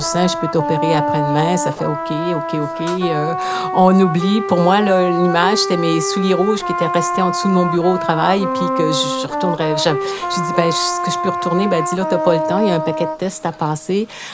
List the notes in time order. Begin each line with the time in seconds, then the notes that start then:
0.00 E4
0.56 D4
1.81 E4
3.00 F#4
4.18 G4
4.79 F#4
5.39 G4
6.59 F4
7.80 E4
8.38 C4
9.28 D4
9.59 D#4
9.88 G4
10.20 F4
11.99 D#4